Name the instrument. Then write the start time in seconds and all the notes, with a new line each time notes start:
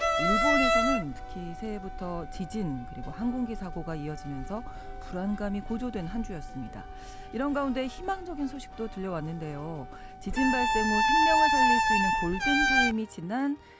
violin
0.00 E5
1.02 F#5
10.35 A5
12.39 G5